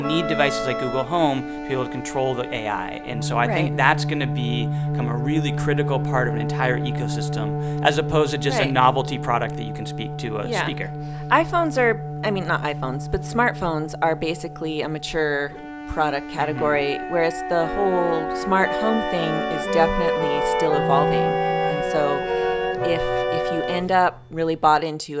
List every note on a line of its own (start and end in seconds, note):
0.00 1.03 A3
0.00 1.04 C#4
0.00 16.54 A4
0.00 1.05 E5
1.03 3.09 D4
1.03 17.58 D4
1.03 18.63 F#5
3.10 15.51 D3
15.54 17.61 D4
16.54 19.64 F#4
17.58 18.65 A#3
17.58 18.61 C#4
18.63 19.16 B3
18.63 19.15 D4
18.63 20.70 D5
19.15 19.62 A3
19.15 19.67 C#4
19.62 20.14 G3
19.62 22.25 B3
19.62 20.17 B4
20.18 20.71 F#3
20.18 20.69 A4
20.69 21.73 E3
20.69 21.72 G4
20.69 22.78 C#5
21.73 22.77 F#3
21.73 23.82 F#4
22.25 22.77 A#3
22.77 23.81 B2
22.77 23.81 B3
22.77 23.83 D5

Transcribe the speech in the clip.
need devices like Google Home to be able to control the AI. And so I think that's going to become a really critical part of an entire ecosystem as opposed to just a novelty product that you can speak to a Yeah. speaker. iPhones are, I mean, not iPhones, but smartphones are basically a mature product mm-hmm. category, whereas the whole smart home thing is definitely still evolving. And so if if you end up really bought into